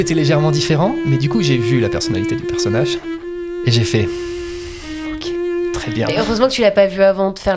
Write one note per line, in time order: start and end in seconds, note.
0.00 0.80 F4
0.83 1.23 E4
1.23 2.02 F4
2.02 2.40 E4
2.40 3.00 F4
3.03 3.19 E4
3.19 4.79 F4
4.81 5.21 D#4
5.22 5.81 F4
5.81 6.00 D#4
6.00 6.40 D4